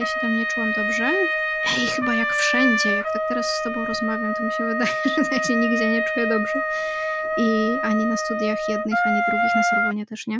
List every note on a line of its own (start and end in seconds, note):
0.00 2.01 D#5
2.01 3.02 D5
3.04 8.88 D#5
8.90 9.91 F5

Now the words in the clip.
ja się tam nie czułam dobrze ej, chyba jak wszędzie, jak tak teraz z tobą rozmawiam, to mi się wydaje, że ja się nigdzie nie czuję dobrze. I ani na studiach jednych, ani drugich na Sorbonie też nie.